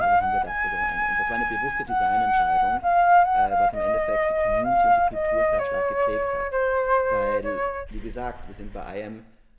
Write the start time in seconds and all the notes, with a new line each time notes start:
0.00 F5
0.20 F#5
0.46 G#5
1.86 F#5
2.82 F5
3.24 F#5
3.49 F5
3.72 D#5
4.64 F5
5.12 D#5
5.59 C#5
6.51 C5
7.42 C#5